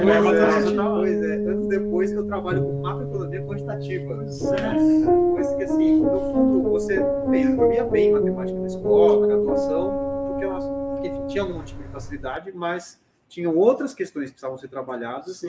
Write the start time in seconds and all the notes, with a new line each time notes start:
0.00 G#3
2.51 C#3
4.43 C#4
4.71 D#4
5.06 F4
5.37 C#4
5.68 D#4
6.02 C#4
6.33 C4
6.63 G#3
6.96 C#4
7.25 C4
7.57 A#3
7.90 G#3
8.20 F#3
8.83 G#3
9.47 C#4